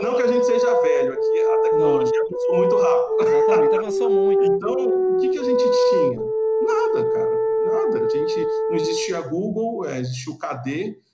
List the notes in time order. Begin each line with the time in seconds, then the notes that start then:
0.00 B4
1.14 A4
2.31 B4
3.07 A4
3.84 G4
4.61 F#4
5.37 B4
6.16 A4